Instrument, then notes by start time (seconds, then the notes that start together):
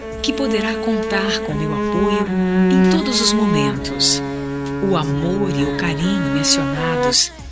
cello
0.00 A3
1.51 G#3
2.27 F#3
2.99 G#3
3.75 C#3
6.02 C#4
6.76 B3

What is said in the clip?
que poderá contar com meu apoio em todos os momentos. O amor e o carinho mencionados